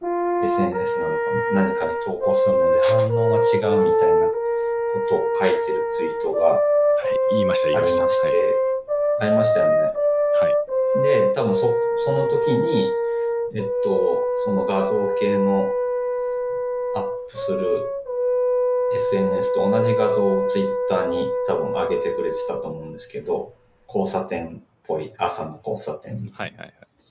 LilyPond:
\new Staff \with { instrumentName = "horn" } { \time 4/4 \tempo 4 = 83 f'4 ais'2 c''4~ | c''16 ais'8. a'4 ais'2~ | ais'8. d''4 c''2~ c''16~ | c''16 d''8 dis''4 d''4 c''4 ais'16~ |
ais'2~ ais'8. b'4~ b'16~ | b'1 | cis''4 b'2.~ | b'1 | }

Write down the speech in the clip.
SNS なのかな？何かに投稿するので反応が違うみたいなことを書いてるツイートがはい。言いました、言いありました。はい。まして、ありましたよね。はい。で、多分そ、その時に、えっと、その画像系のアップする SNS と同じ画像をツイッターに多分上げてくれてたと思うんですけど、交差点っぽい朝の交差点みたいはいはいはい。